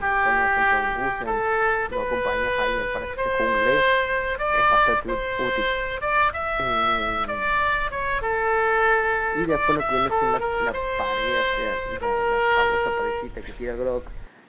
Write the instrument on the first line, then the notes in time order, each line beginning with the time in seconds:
oboe
0.00 G4
1.25 A4
1.91 B4
3.17 C5
4.38 D5
5.07 C5
6.01 D5
6.33 E5
7.27 D5
7.91 C#5
8.21 A4
9.49 D5
9.78 E5
10.09 A4
10.39 A#4
10.73 C5
12.01 A#4